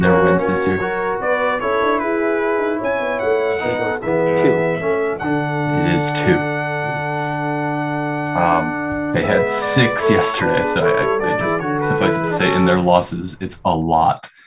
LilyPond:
<<
  \new Staff \with { instrumentName = "trumpet" } { \time 4/4 \tempo 4 = 150 fis'4 cis''2 d''4 | cis''4 b'2 gis''4 | fis''2 e''2~ | e''4 fis''2.~ |
fis''1~ | fis''2. e''4 | d''4 cis''4 b'4 cis''4 | d''4 cis''8 b'4. a'4 | }
  \new Staff \with { instrumentName = "horn" } { \time 4/4 cis'4 fis'4 ais'4 b'4 | a'4 gis'2 cis''4~ | cis''4 b'8 a'8 gis'2 | a'1~ |
a'1~ | a'2. b'4~ | b'4 a'4 fis'8 gis'8 a'4~ | a'8 gis'8 a'4. gis'8 fis'4 | }
  \new Staff \with { instrumentName = "trombone" } { \time 4/4 ais4 cis'4 fis'2 | e'1~ | e'4 dis'4 b2 | cis'4 d'2.~ |
d'1~ | d'2. b4~ | b4 e'4 d'4 e'4 | d'8 e'8 fis'4 e'8. d'16 cis'4 | }
  \new Staff \with { instrumentName = "tuba" } { \time 4/4 fis4 ais4 fis4 b4 | cis'8 d'8 e'4. dis'8 cis'8 b8 | a4 b4 e2 | a4 d2.~ |
d1~ | d4 d'2 gis4~ | gis4 a4 b4 a8 g8 | fis8 e8 d4 e4 fis4 | }
>>